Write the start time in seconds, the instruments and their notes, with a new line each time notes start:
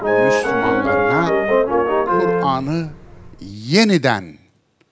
0.00 tuba G#3, trombone D#4, horn C5, trumpet G#5
0.42 tuba A#3, trombone C#4, horn A#4, trumpet F#5
0.65 tuba C4
0.82 tuba C#4, horn G#4, trumpet F5
1.25 tuba G3, horn A#4, trumpet D#5
1.47 tuba A3, trombone C4, horn C5
1.65 tuba A#3, trombone C#4, horn F4, trumpet C#5
1.86 trombone D#4, horn G4
2.06 tuba F3, trombone F4, horn A4, trumpet C5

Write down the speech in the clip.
Müslümanlarına Kur'an'ı yeniden